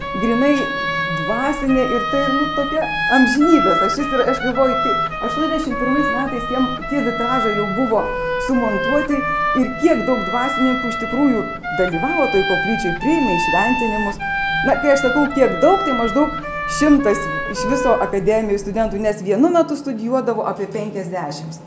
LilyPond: \new Staff \with { instrumentName = "oboe" } { \time 4/4 \tempo 4 = 106 cis''2. dis''4~ | dis''4 gis''4 e''4 dis''8 e''16 fis''16 | e''4 dis''4 cis''4 dis''4 | e''2 b'4 c''4 |
d''4 e''2.~ | e''8 f''8 g''2 a''4~ | a''4 g''4 f''4 e''4~ | e''4 d''4 cis''4 b'4 | }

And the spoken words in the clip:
grinai dvasinė ir tai nu, tokia amžinybės. Aš, ir, aš galvoju, tai 81 metais tie, tie vitražai jau buvo sumontuoti ir kiek daug dvasininkų iš tikrųjų dalyvavo toj koplyčiai, priėmė išventinimus. Na, kai aš sakau, kiek daug, tai maždaug šimtas iš viso akademijų studentų, nes vienu metu studijuodavo apie 50.